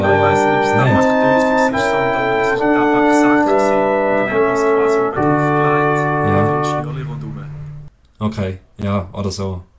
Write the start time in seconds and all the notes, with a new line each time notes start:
0.00 G3 D4 A#4 G5
0.85 C4 D#4 C5 A5
1.71 C#4 E4 A#4 G5
2.16 A4
2.58 D4 F#5
3.44 G3 B4 E5
4.30 A3 C#4 A4
5.14 D3 F#4 D5